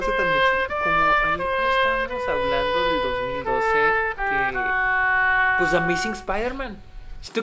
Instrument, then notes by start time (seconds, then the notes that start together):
oboe
0.00 C5
0.68 D5
1.38 C5
2.09 B4
3.44 A4
4.17 G4
4.53 F#4